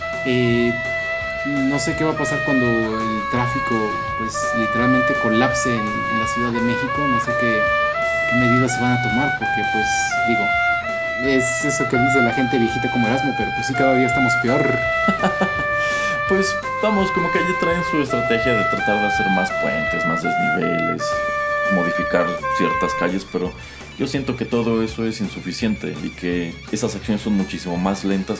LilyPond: \new Staff \with { instrumentName = "trumpet" } { \time 4/4 \tempo 4 = 83 e''2. dis''4 | cis''2 d''2 | cis''4 b'8 cis''8 d''4 e''4 | fis''4 g''4 f''4 e''4~ |
e''8 f''8 g''2 f''4 | e''4 d''2 c''4~ | c''4 e''4 g''4 e''4 | f''8 e''8 d''2 c''4 | }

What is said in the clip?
Eh, no sé qué va a pasar cuando el tráfico pues literalmente colapse en, en la Ciudad de México, no sé qué, qué, medidas se van a tomar porque pues digo, es eso que dice la gente viejita como Erasmo, pero pues sí cada día estamos peor. pues vamos, como que allí traen su estrategia de tratar de hacer más puentes, más desniveles, modificar ciertas calles, pero yo siento que todo eso es insuficiente y que esas acciones son muchísimo más lentas